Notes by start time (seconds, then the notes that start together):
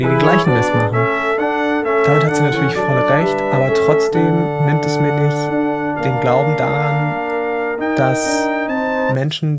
0.00 E3 E4 G#4 B4
0.22 C#5
0.43 B3 D4 F#4 D5
0.68 G#4
0.91 A3 C#4 A4 E5
1.37 D4 F#5
1.83 A3 C#4 E5
2.27 D3 D4 F#5
2.49 E3 C#4
2.74 F#3 D4 D5
3.19 G3 B4 E5
3.66 A3 C#4 A4
4.11 D3 D4 F#5
5.48 D4
5.96 A#3 A#4 F5
7.78 D#4 G5
8.25 D4
8.67 C4 A5
8.73 C5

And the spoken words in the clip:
die den gleichen Mist machen. Damit hat sie natürlich voll recht, aber trotzdem nimmt es mir nicht den Glauben daran, dass Menschen,